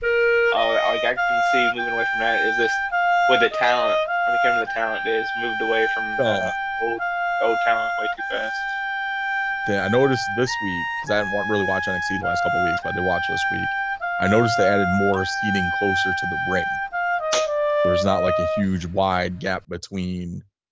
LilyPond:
\new Staff \with { instrumentName = "clarinet" } { \time 4/4 \tempo 4 = 103 ais'4 dis''4 f''4 g''4~ | g''4 f''4 dis''4 f''4 | g''1 | f''2 g''2~ |
g''2 ais''4 gis''4~ | gis''4 f''4 g''2 | f''2 g''2~ | g''4 f''8 dis''8 d''4 dis''4 | }